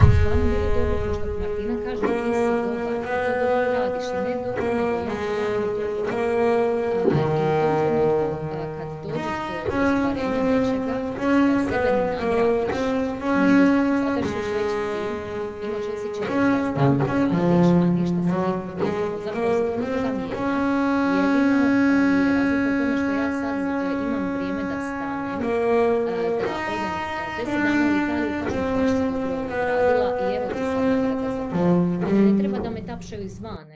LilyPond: \new Staff \with { instrumentName = "double bass" } { \time 4/4 \tempo 4 = 59 gis2 ais4 b4~ | b8 ais8 gis4 ais4 dis4~ | dis4 dis'8 cis'8 c'4 cis'8 b8 | ais8 c'8 cis'4 gis2 |
cis'8 cis16 cis'16 f4 fis8 gis8 ais8 c'8 | cis'1~ | cis'4 ais4 dis'4 d'4 | c'4 b4 c'4 f8 g8 | }